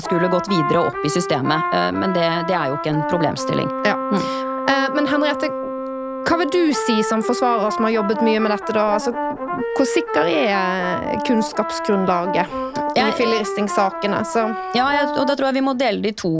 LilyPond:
\new Staff \with { instrumentName = "trombone" } { \time 4/4 \tempo 4 = 125 e'4 f'4 g'4 f'4 | e'2 d'4 c'4~ | c'1~ | c'2 a'4 g'4 |
f'8 e'8 d'8 g'8 e'8 d'16 cis'16 d'8 c'16 f'16 | ais'4 a'8 g'8 f'8 e'8 d'4 | e'4. d'8 c'8 d'8 e'8 f'8 | g'8 f'8 e'4 fis'4 d'4 | }